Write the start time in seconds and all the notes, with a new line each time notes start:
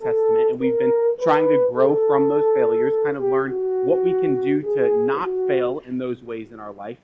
0.00 A4
0.60 A#4
1.18 B4
1.74 A4
3.18 G4
3.46 F#4
4.62 G#4
5.21 F#4